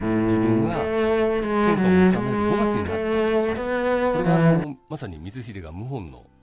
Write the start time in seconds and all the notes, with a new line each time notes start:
0.00 A2
0.74 A3
1.43 G#3
1.77 F#3
2.14 G#3
2.86 A3
3.56 B3
4.24 E3